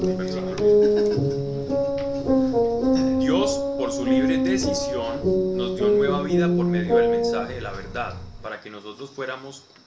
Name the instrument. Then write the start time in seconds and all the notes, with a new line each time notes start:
tuba
0.00 F#3
0.58 G#3
1.16 C#3
1.68 C#4
2.26 C4
2.53 A#3
2.81 C4
3.37 C#4
4.05 C4
4.63 C#4
5.23 F#3
5.79 G#3
6.05 F#3
6.29 F3
6.89 A#3